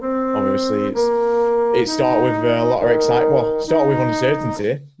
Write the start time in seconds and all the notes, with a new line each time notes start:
0.00 C4
0.94 A#3
1.85 D#4
2.79 D#3
3.66 D#4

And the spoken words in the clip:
Obviously, it's it started with a lot of excitement. Well, started with uncertainty.